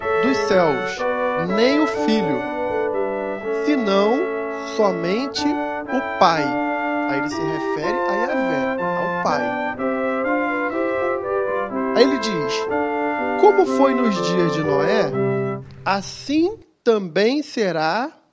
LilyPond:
<<
  \new Staff \with { instrumentName = "trumpet" } { \time 4/4 \tempo 4 = 123 e''4 fis''4 d''4 e''4 | fis''2 e''2~ | e''2. fis''4 | g''4 f''2 ais''4 |
a''4 g''4 a''4 g''4 | e''4 f''4 e''4 d''4 | c''2 f''2 | e''4 d''2 e''4 | }
  \new Staff \with { instrumentName = "horn" } { \time 4/4 cis''2 b'4 a'4~ | a'4 b'2 a'4~ | a'1~ | a'2. g'4 |
c''2. d''4 | c''4. b'8 c''4 b'4 | g'4 a'2 g'4~ | g'4 a'4 g'2 | }
  \new Staff \with { instrumentName = "trombone" } { \time 4/4 a'2 fis'4 e'4 | d'2. cis'4~ | cis'2. d'4 | e'4 d'2 g'4 |
f'4 e'4 f'4 d'4 | g'4 f'4 g'4. f'8 | e'2 d'2 | c'2 b4 g4 | }
  \new Staff \with { instrumentName = "tuba" } { \time 4/4 a8 gis8 fis4 b4 cis'4 | d'8 cis'8 b8 a8 g4 a4~ | a2. d'4 | cis'4 d'2 e'4 |
f'4 c'4 f4 b4 | c'4 d'4 e'8 f'8 g'8 g8 | c'4 a4 d'4 b4 | c'4 f4 g4 c4 | }
>>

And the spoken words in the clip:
dos céus, nem o filho, senão somente o Pai. Aí ele se refere a Yahvé, ao Pai. Aí ele diz: Como foi nos dias de Noé, assim também será